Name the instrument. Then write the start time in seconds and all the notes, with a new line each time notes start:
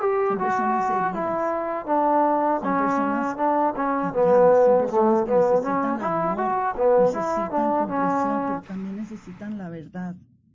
trombone
0.00 G4
0.39 F#4
1.13 E4
1.86 D4
2.63 C#4
3.36 D4
3.75 C#4
4.13 B3
4.89 A3
5.26 B3
5.62 C#4
6.01 E4
6.37 F#4
6.76 B3
7.13 E4
7.50 D4
7.88 C#4